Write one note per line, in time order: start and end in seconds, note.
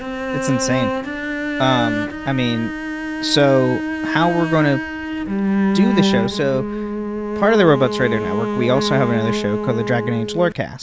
0.00 1.04 C4
1.04 2.10 D4
2.10 5.26 D#4
5.26 6.30 G3
6.30 10.51 G#3